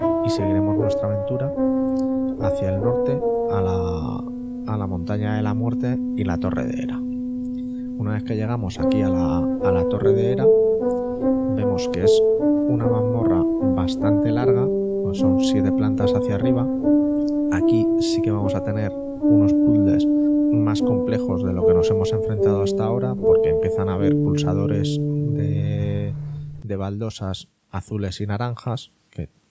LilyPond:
\new Staff \with { instrumentName = "tuba" } { \time 4/4 \tempo 4 = 75 e'8 dis'8 cis'4 c'4 cis'8 b8 | ais4 b2.~ | b2. c'4 | b8 g8 a8 b8 c'8 b8 a8 d'8 |
b8 e'8 c'8 d'8 g4 c'4 | b8 c'8 d'4 e'4 cis'4 | d'2 b4 a4 | g4 a4 d2 | }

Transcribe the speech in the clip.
y seguiremos nuestra aventura hacia el norte a la, a la montaña de la muerte y la torre de Hera. Una vez que llegamos aquí a la, a la torre de Hera, vemos que es una mazmorra bastante larga, pues son siete plantas hacia arriba. Aquí sí que vamos a tener unos puzzles más complejos de lo que nos hemos enfrentado hasta ahora, porque empiezan a haber pulsadores de, de baldosas azules y naranjas